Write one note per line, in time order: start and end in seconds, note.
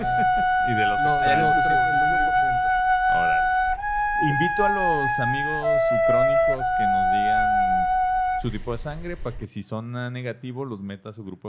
0.00 3.75 F#5
3.76 5.62 G#5
5.62 6.55 E5
6.57 8.45 F#5